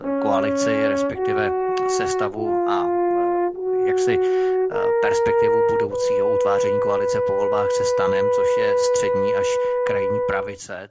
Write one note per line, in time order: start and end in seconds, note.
0.02 1.13 C#4
1.13 2.31 F#4
2.36 3.53 F4
3.54 4.71 F#4
4.71 5.89 A#4
5.89 10.60 B4